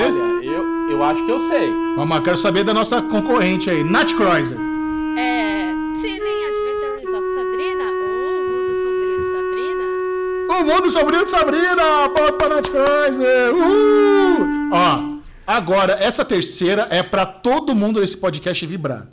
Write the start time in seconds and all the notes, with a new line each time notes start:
0.00 F4
0.44 E4
2.88 D#4
3.69 E4
4.52 D#4
6.16 G#4
7.02 F#4
13.57 D4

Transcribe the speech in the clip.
Olha, eu, eu acho que eu sei. Vamos lá, quero saber da nossa concorrente aí, Nath Kreuzer. É. Chilling Adventures of Sabrina? Ou O Mundo Sombrio de Sabrina? O Mundo Sombrio de Sabrina! Bota pra Nath Kreuzer! Uh! Ó, Agora, essa terceira é pra todo mundo desse podcast vibrar.